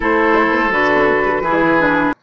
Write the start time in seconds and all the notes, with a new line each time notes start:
0.00 A3 E4 A4 C5
0.70 D3 F#4 B4
1.41 E3 E4 G#4
1.79 D4